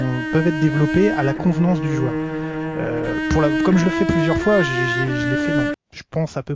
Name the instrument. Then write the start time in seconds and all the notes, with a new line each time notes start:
cello
0.00 D#4
1.38 D#3
3.04 D#4
3.73 E4
4.40 F4
5.07 D4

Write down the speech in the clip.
peuvent être développés à la convenance du joueur. Euh, comme je le fais plusieurs fois, je, je l'ai fait dans, je pense à peu